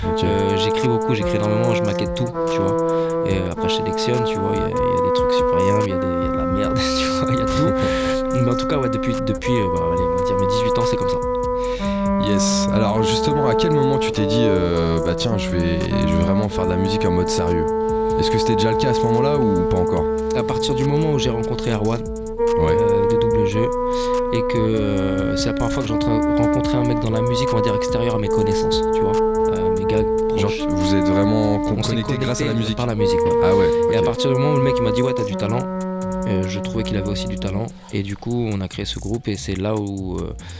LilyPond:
\new Staff \with { instrumentName = "bassoon" } { \time 4/4 \tempo 4 = 51 a4 f4 e4 a4 | b4 c'2. | b2 g4 a4 | d8 e8 fis8 g8 a2~ |
a2. ais4 | b4 cis'4 d'4 b4 | a2 d'4 gis4 | ais4 b4 fis2 | }